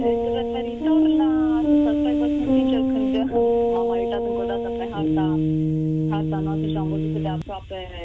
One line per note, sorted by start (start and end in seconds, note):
0.00 0.80 A#3
0.80 1.62 D#4
1.63 2.45 D4
2.46 3.28 C4
3.31 4.94 A#3
4.94 7.40 D#3